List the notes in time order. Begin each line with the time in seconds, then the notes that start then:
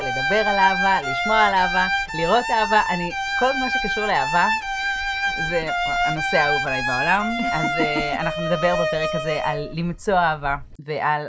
0.00 G5
1.02 F5
1.56 G5
2.08 A5
3.10 G5
4.14 A5
4.61 G5
5.67 F5
6.16 G5
6.66 G#5
7.19 F5
8.18 D#5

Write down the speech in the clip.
לדבר על אהבה, לשמוע על אהבה, לראות אהבה, אני, כל מה שקשור לאהבה. זה הנושא האהוב עליי בעולם, אז uh, אנחנו נדבר בפרק הזה על למצוא אהבה ועל